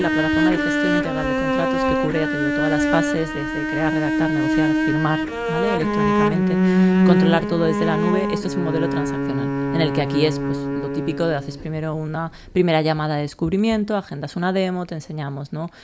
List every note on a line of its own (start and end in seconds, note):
0.00 0.53 D#4
0.55 1.04 D4
1.04 2.09 C4
2.11 3.17 D4
3.17 5.27 D#4
5.28 5.80 A#3
5.82 6.31 G#3
6.31 7.36 F#3
7.40 8.42 G#3
8.42 11.57 C#3